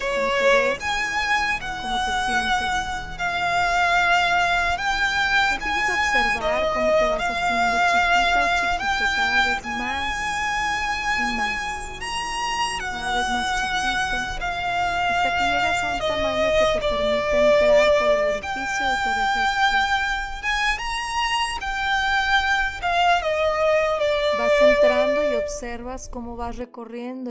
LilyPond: \new Staff \with { instrumentName = "violin" } { \time 4/4 \tempo 4 = 75 cis''4 gis''4 fis''2 | f''2 g''4 gis''4 | dis''4 f''2 g''4 | gis''2. ais''4 |
fis''2 f''2 | dis''4 d''2 g''4~ | g''4. gis''8 ais''4 g''4~ | g''8 f''8 dis''4 d''2 | }